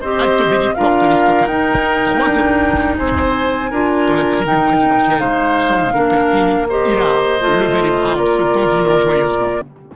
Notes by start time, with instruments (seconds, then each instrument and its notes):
0.00 bassoon C4, clarinet G4, oboe C5, flute D#5
0.74 bassoon D4, clarinet F4, oboe A#4, flute F5
1.46 bassoon D#4, clarinet D#4, flute G5
2.24 bassoon D4
2.96 bassoon C4, oboe C5, flute G#5
3.70 bassoon D4, clarinet F4, oboe A#4
4.44 clarinet D#4, bassoon D#4, flute G5
5.19 bassoon G#3, oboe C5, flute F5
5.93 bassoon A#3, clarinet D4, oboe A#4
6.69 clarinet G4, oboe C5, flute D#5
7.40 bassoon A3, clarinet F4
8.15 bassoon A#3, oboe A#4, flute D5